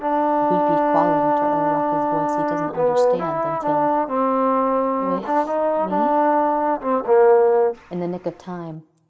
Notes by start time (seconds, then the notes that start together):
0.00 D4
2.75 B3
3.18 E4
3.62 D4
4.07 C4
5.26 D4
5.46 D#4
5.89 D4
6.81 C4
7.06 A#3